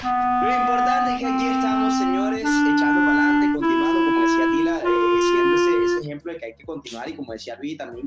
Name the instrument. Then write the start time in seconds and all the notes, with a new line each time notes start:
clarinet
0.03 B3
1.21 C4
2.41 D4
3.58 E4
4.82 F4